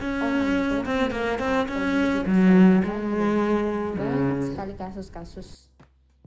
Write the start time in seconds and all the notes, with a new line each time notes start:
0.00 C#4
0.85 C4
1.11 A#3
1.38 C4
1.68 C#4
2.25 F#3
2.84 G#3
3.98 C#3